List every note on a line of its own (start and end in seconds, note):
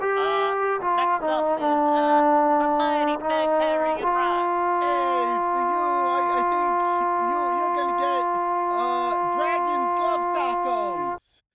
0.00 0.80 G4
0.80 1.20 F4
1.20 1.59 D#4
1.59 3.19 D4
3.20 4.00 D#4
4.02 11.18 F4